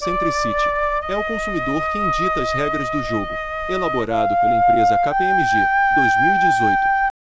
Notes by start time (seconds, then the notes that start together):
0.00 D5
1.01 D#5
4.09 F5
5.08 G5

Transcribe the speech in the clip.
Centricity. É o consumidor quem dita as regras do jogo, elaborado pela empresa KPMG, 2018.